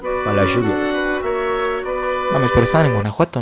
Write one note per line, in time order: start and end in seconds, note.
0.00 0.30 B3
0.00 2.44 F#4
0.00 0.63 B4
0.00 0.60 D5
0.32 0.62 C#4
0.60 1.22 D4
0.60 0.93 A4
0.60 1.21 F#5
0.93 1.23 B4
1.21 1.83 A#3
1.21 1.85 C#5
1.21 1.82 E5
1.83 3.03 B3
1.83 3.03 B4
1.83 3.03 D5
2.45 3.03 G4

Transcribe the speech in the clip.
para la lluvia? Mames, pero estaban en Guanajuato,